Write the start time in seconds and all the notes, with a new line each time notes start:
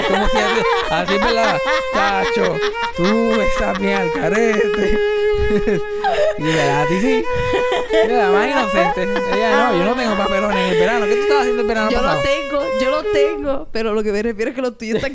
0.00 C#5
0.23 C5
0.41 A#4
0.83 D#5
1.05 C#5
1.25 C5
2.10 A#4
2.53 G#4
2.72 A#4
2.93 C5
3.78 A#4
4.20 G#4
6.39 B4
7.04 A4
7.22 B4
7.88 A4
8.08 G#4
8.51 C#5
8.92 B4
9.97 D#5
10.07 C#5
10.50 B4
10.69 A4
10.89 G#4
11.74 C#5
12.60 C5
13.02 G#4